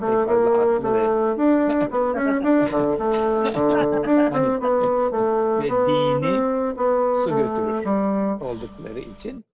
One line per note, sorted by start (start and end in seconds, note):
0.00 0.26 A3
0.26 0.80 A#3
0.82 1.36 A3
1.36 1.90 D4
1.90 2.14 B3
2.14 2.41 C#4
2.43 2.70 D4
2.70 2.97 D3
2.98 3.52 A3
3.53 4.04 D3
4.04 4.31 D4
4.32 4.59 C4
4.59 5.11 B3
5.11 5.65 A3
5.68 6.20 B3
6.20 6.74 C4
6.76 7.28 B3
7.28 7.82 A3
7.84 8.38 G3